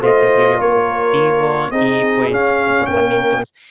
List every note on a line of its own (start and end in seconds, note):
0.00 0.57 A3
0.00 1.72 F4
0.00 0.57 C5
0.00 0.61 D#5
0.59 1.71 A#3
0.59 1.71 A#4
0.59 1.70 C#5
1.70 2.28 C4
1.70 2.30 D#4
1.70 2.86 G#4
1.70 2.27 D#5
2.30 2.87 C#4
2.30 3.44 C#4
2.30 2.86 F5
2.86 3.44 A#3
2.86 3.44 A#4
2.86 3.43 G5